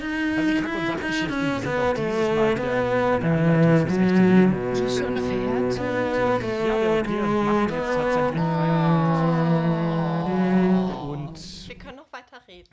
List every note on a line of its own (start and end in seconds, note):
0.00 0.64 D#4
0.64 0.96 E4
1.01 1.29 D#4
1.29 1.61 C#4
1.65 1.95 B3
1.95 2.57 A3
2.57 3.21 B3
3.22 3.86 E3
3.88 4.51 F#3
4.51 5.76 B2
5.76 6.40 B3
6.41 7.04 A3
7.05 7.69 G#3
7.69 8.33 B3
8.33 10.25 E3
10.25 10.89 F#3